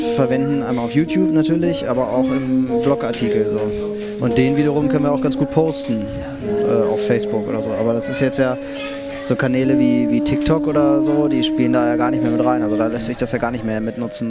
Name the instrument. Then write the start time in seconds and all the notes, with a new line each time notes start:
tuba
0.00 A#3
1.05 D#4
1.63 C#4
2.14 C4
2.68 A#3
3.19 G#3
4.27 A#3
4.81 C4
5.33 C#4
6.41 G#3
7.48 C#4
9.63 D4
10.71 D#4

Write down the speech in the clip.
verwenden, einmal auf YouTube natürlich, aber auch im Blogartikel so. Und den wiederum können wir auch ganz gut posten äh, auf Facebook oder so. Aber das ist jetzt ja so Kanäle wie, wie TikTok oder so, die spielen da ja gar nicht mehr mit rein. Also da lässt sich das ja gar nicht mehr mitnutzen.